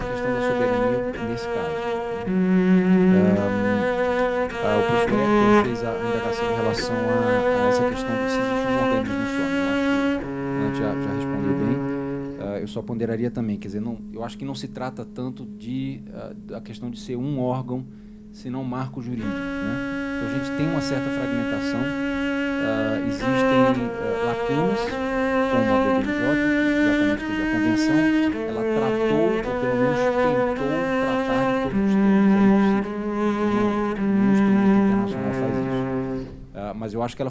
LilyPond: \new Staff \with { instrumentName = "cello" } { \time 4/4 \tempo 4 = 53 b4 ais4 fis4 b4 | ais8 gis8 ais4 b4 c'4 | cis'4 cis2 gis4~ | gis1~ |
gis4 cis'2.~ | cis'8 c'8 ais4 c'4 d'4 | dis'4 a4 b4 c'4 | g4 gis4 g4 c4 | }